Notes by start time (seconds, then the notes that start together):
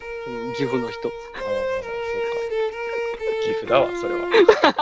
0.00 A#4
1.37 C5
1.82 A#4
2.50 A4
2.71 A#4
3.19 A4
3.65 F4